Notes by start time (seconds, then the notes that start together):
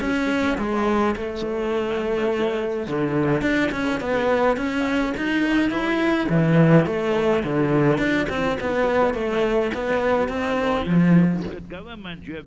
0.00 C#4
0.58 G#3
1.16 A3
2.86 D3
3.41 D4
3.71 C#4
4.00 B3
4.56 C#4
5.17 D#4
5.70 E4
6.29 E3
6.86 A3
7.43 D3
7.98 D4
8.29 C4
8.60 B3
9.14 A3
9.74 B3
10.28 C4
10.86 F3